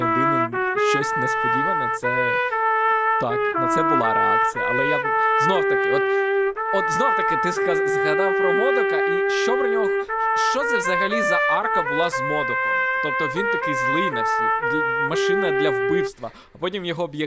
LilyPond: \new Staff \with { instrumentName = "trumpet" } { \time 4/4 \tempo 4 = 119 e'4 fis'8 gis'8 a'2 | b'4 a'4. gis'8 e'4 | a'4 b'4 a'4 g'4~ | g'4 a'2 g'4~ |
g'1 | a'4 ais'8 c''8 d''4 a'8 b'8 | c''2~ c''8 ais'8 c''4 | a'4 ais'4 g'2 | }